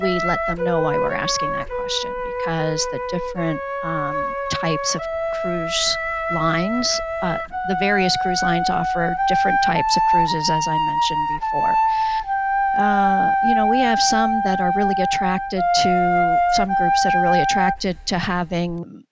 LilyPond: \new Staff \with { instrumentName = "flute" } { \time 4/4 \tempo 4 = 108 e''4 b'4 cis''4 b'4~ | b'2 cis''2~ | cis''4 e''2.~ | e''4. fis''2~ fis''8~ |
fis''8 g''4 a''4 ais''4.~ | ais''8 a''4. g''2~ | g''1 | f''2 g''2 | }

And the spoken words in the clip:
we let them know why we're asking that question because the different um, types of cruise lines, uh, the various cruise lines offer different types of cruises, as I mentioned before. Uh, you know, we have some that are really attracted to some groups that are really attracted to having